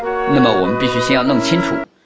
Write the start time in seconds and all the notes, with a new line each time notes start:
0.00 A#3 F#4 C#5 F#5
0.63 B3 B4 D#5
1.23 C#4 E4 A#4 E5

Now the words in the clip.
那么我们必须先要弄清楚。